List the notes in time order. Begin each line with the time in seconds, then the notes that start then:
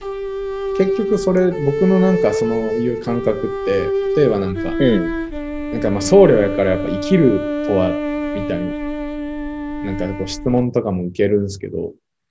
0.01 G4
1.51 A4
3.04 G4
4.55 E4
5.31 D4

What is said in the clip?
結局それ、僕のなんかそのいう感覚って、例えばなんか、うん、なんかまあ僧侶やからやっぱ生きるとは、みたいな、なんかこう質問とかも受けるんですけど、